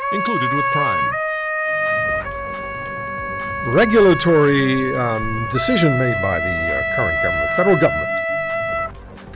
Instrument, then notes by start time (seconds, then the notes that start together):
trumpet
0.00 C#5
1.11 D#5
2.24 C#5
5.55 E5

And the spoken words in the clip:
included with Prime. Regulatory um, decision made by the uh, current government, federal government, if